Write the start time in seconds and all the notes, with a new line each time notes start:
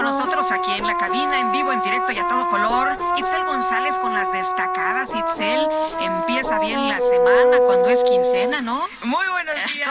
0.00 C#4
0.25 F#4
0.81 F4
1.08 F#4
2.16 F4
2.71 F#4
2.98 F4
3.21 F#4
5.10 E4
5.37 D#4
5.90 E4
6.45 D#4
6.70 C#4
6.96 B3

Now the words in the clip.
Con nosotros aquí en la cabina, en vivo, en directo y a todo color. Itzel González con las destacadas. Itzel, empieza bien la semana cuando es quincena, ¿no? Muy buenos días.